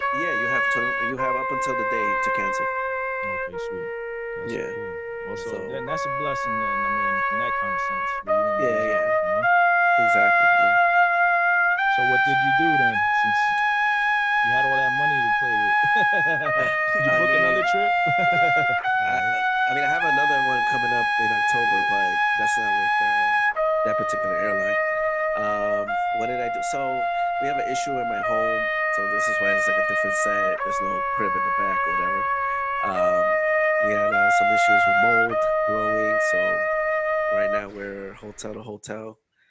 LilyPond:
\new Staff \with { instrumentName = "trumpet" } { \time 4/4 \tempo 4 = 51 cis''4 c''2 ais'4~ | ais'4 cis''2 dis''4 | f''2 g''4 gis''4~ | gis''2 dis''4 f''4 |
fis''4 gis''2. | dis''2 f''2 | dis''2 cis''2 | dis''4 f''4 dis''2 | }